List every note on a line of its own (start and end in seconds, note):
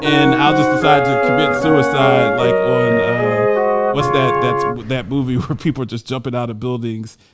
0.00 0.80 D#4
0.00 0.81 F#4
0.00 0.39 A#4
0.00 0.82 F#5
0.46 0.82 C5
0.81 1.21 C#4
0.81 1.59 G#4
0.81 3.19 C#5
0.81 1.61 F5
1.22 1.61 B3
1.59 1.98 A#3
1.59 2.37 C#4
1.59 2.00 F#5
1.98 2.37 G#3
1.98 2.39 F5
2.37 3.20 F#3
2.37 3.16 A#4
2.37 3.97 D#5
3.17 3.99 G#3
3.17 3.55 G#4
3.17 3.99 C5
3.55 3.95 F#4
3.97 4.78 C#3
3.97 4.76 F4
3.97 4.78 G#4
3.97 4.76 C#5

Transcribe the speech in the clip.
and I'll just decide to commit suicide. Like on uh, what's that? That's that movie where people are just jumping out of buildings.